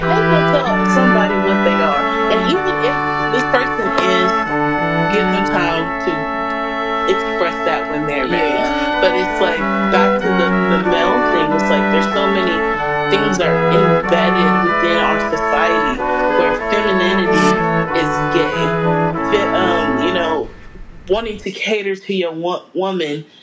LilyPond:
<<
  \new Staff \with { instrumentName = "oboe" } { \time 4/4 \tempo 4 = 94 b'4 d''4 e''2 | d''2 e''4 fis''4~ | fis''4 e''2.~ | e''4 fis''2 e''4 |
fis''8 e''8 d''4 e''2 | fis''4 e''4 d''2 | cis''4 b'4 cis''4 d''8 cis''8 | b'2 a'2 | }
  \new Staff \with { instrumentName = "trumpet" } { \time 4/4 g'4 a'4 b'4 a'4~ | a'1~ | a'1~ | a'2 b'2 |
ais'4 fis'4 b'4 a'4~ | a'4 gis'4 a'4 b'4 | a'4 fis'8 gis'8 a'2~ | a'4 gis'4 e'2 | }
  \new Staff \with { instrumentName = "trombone" } { \time 4/4 e'4 d'2 cis'4 | fis'2 cis'4 d'4~ | d'4 cis'2.~ | cis'4 d'2 cis'8 b8 |
cis'4 d'2 cis'4 | d'8 cis'8 b4 fis'4 e'4~ | e'4 d'4 e'4 a4 | fis'4 e'8 d'8 cis'2 | }
  \new Staff \with { instrumentName = "cello" } { \time 4/4 e4 fis4 g4 a4 | d2 a4 d8 e8 | fis8 d8 a2.~ | a4 d'8 cis'8 b8 a8 g4 |
fis4 b8 a8 g4 a4 | d4 e4 fis4 gis4 | a4 b4 a8 g8 fis8 e8 | d4 e4 a,2 | }
>>